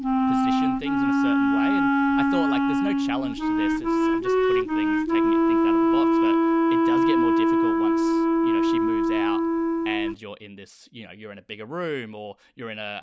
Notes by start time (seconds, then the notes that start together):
0.00 C4
0.81 C#4
3.36 D#4
3.81 E4
4.21 F#4
4.64 D#4
5.05 E4